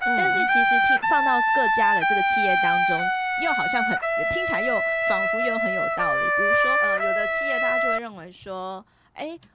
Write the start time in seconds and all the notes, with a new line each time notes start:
0.00 F#5
0.48 G5
1.02 A5
2.00 G5
2.98 F#5
4.01 E5
5.98 D5
6.99 E5